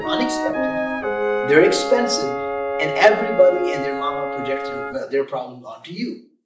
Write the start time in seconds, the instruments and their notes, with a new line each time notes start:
0.00 tuba D#4, trombone F#4, horn D#5, trumpet A#5
0.52 tuba C4, trombone D#4, trumpet G#5
1.01 tuba G#3, trombone G#4, horn C5, trumpet F#5
1.53 tuba C#4, horn C#5, trumpet F5